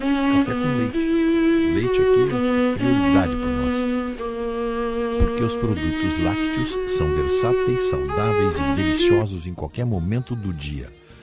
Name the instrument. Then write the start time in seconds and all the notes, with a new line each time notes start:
viola
0.00 C#4
0.45 B3
0.93 E4
1.82 F#4
2.30 B3
2.79 C#4
3.23 B3
4.19 A#3
5.76 D#4
6.70 F#4
8.09 G#4
8.56 C#4
8.77 D#4
8.99 F4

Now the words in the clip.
Café com leite. O leite aqui é prioridade para nós. Porque os produtos lácteos são versáteis, saudáveis e deliciosos em qualquer momento do dia.